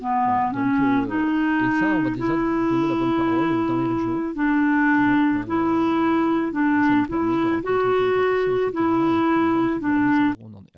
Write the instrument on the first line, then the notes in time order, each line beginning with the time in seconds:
clarinet
0.00 B3
0.52 C#4
1.07 D#4
2.17 E4
4.35 D4
5.46 E4
6.52 D4
7.08 E4
7.62 F#4
8.72 E4
9.80 D4